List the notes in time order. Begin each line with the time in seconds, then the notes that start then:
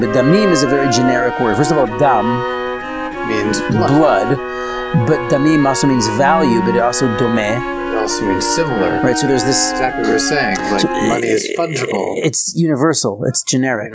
0.00 C4 G4 C5 D#5
0.61 D4 F4 F5
0.94 A#4
1.24 D#4 F#5
1.60 F4
1.86 B3 F#4 D#5 A#5
2.50 G#5
2.81 C4 D#4
3.13 C#4 F4 C#5
3.43 D4 B4
3.71 D#4 F#4 A#4 F#5
4.05 C#4
4.34 B3 D#5 G#5
4.96 F4 C#5
5.58 A#3 F#4 A#5
5.90 G#3 B4
6.17 F#3 C#5
6.50 A#4
6.80 B3 D#5 G#5
7.43 C#4 F4 C#5
7.76 B4
8.05 D4 A#4 A#5
8.67 D#4 F#5
9.30 C4 G#4
9.90 C#4 F5
10.24 F#5
10.52 C4 D#4 G#5
10.85 F4